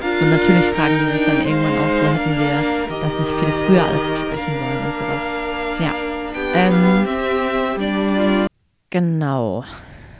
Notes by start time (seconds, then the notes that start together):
0.00 D4 F4 A#4 F5
0.73 D#4 G5
1.06 D4
1.44 G#3 D#4 C5 F5
2.15 A#3 D4 A#4
2.89 D#3 G4 D#5
4.34 A#3 D4 F5
6.33 B3 G4 G5
6.70 F5
7.04 C4 E5
7.76 G3 D4 D5
8.15 F4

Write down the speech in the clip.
Und natürlich fragen die sich dann irgendwann auch so, hätten wir das nicht viel früher alles besprechen sollen und sowas. Ja. Ähm, Genau.